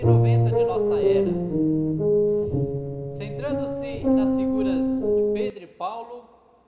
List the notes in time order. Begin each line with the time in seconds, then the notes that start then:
0.02 A#2
0.51 A#3
0.73 G#3
1.01 G3
1.25 F3
1.50 D#3
1.98 G#3
2.52 C#3
3.48 C#4
4.03 C4
5.01 G#3